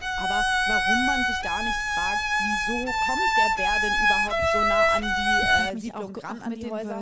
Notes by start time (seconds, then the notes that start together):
0.00 F#5
1.43 G#5
2.86 A5
3.56 G#5
4.30 E5
5.02 F#5